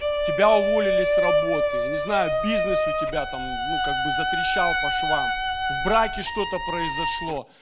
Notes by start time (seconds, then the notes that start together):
0.00 D5
2.09 D#5
3.12 F#5
6.25 A#5